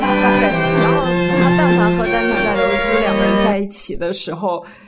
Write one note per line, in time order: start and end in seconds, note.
0.00 0.51 G3
0.00 0.51 D4
0.00 0.48 B4
0.00 1.01 G5
0.48 1.02 E3
0.48 1.02 G4
0.48 2.00 C5
1.02 2.05 F3
1.02 2.53 F4
1.02 2.04 A5
2.03 2.81 A#3
2.03 3.53 C#5
2.03 2.54 G5
2.54 3.01 A#4
2.54 3.03 F5
2.81 3.04 G#3
3.01 3.53 G3
3.01 3.51 A#3
3.01 3.53 D#5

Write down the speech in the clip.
对，然后他但凡和丹尼尔戴刘易斯两个人在一起的时候，